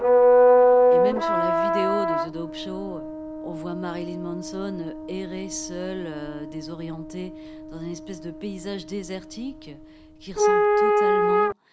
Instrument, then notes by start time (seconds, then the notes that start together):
trombone
0.00 B3
1.16 E4
2.27 D#4
10.36 G#4